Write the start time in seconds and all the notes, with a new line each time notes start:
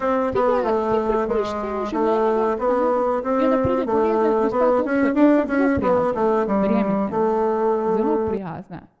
0.00 C4
0.34 B3
0.63 A3
1.27 G#3
1.92 A3
2.58 B3
3.23 C4
3.86 A3
4.50 B3
4.84 C#4
5.14 D4
5.47 C#4
5.81 B3
6.14 A3
6.46 G3
7.10 A3